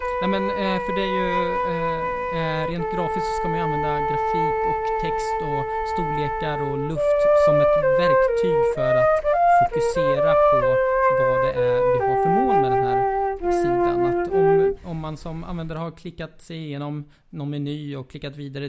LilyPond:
\new Staff \with { instrumentName = "flute" } { \time 4/4 \tempo 4 = 130 b'1~ | b'2 a'2~ | a'1~ | a'2. d''4~ |
d''4 c''4 ais'4 dis''4 | d''16 f''8. ais'8 c''8 d''4 c''4~ | c''4 b'4 g'2~ | g'4 f'2 g'4 | }